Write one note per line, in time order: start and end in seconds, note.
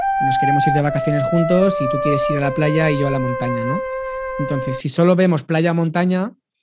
0.00 0.80 G5
0.86 1.59 E5
1.59 2.39 D5
2.41 4.80 C5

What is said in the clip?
nos queremos ir de vacaciones juntos y tú quieres ir a la playa y yo a la montaña, ¿no? Entonces, si solo vemos playa-montaña,